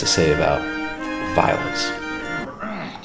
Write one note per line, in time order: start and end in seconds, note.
0.00 0.49 D4
0.00 0.49 F4
0.00 0.98 A#4
0.00 0.49 F5
0.49 0.97 D#4
0.49 1.47 D#4
0.49 0.98 G5
0.97 1.46 C4
0.97 1.71 C5
1.03 1.49 G#5
1.47 1.98 D4
1.47 1.96 F4
1.47 1.98 F5
1.71 2.45 A#4
1.97 2.21 D#4
1.97 2.20 D#4
1.97 2.23 G5
2.20 2.44 D4
2.20 2.45 F4
2.20 2.45 F5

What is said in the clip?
to say about violence.